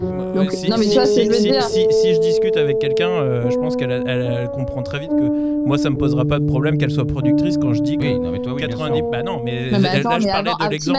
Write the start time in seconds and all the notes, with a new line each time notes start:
0.00 F#3
0.83 G#3
1.70 A3
3.41 B3
4.23 C#4
5.07 D4
5.93 D3
7.21 D4
8.01 B3
8.86 A#3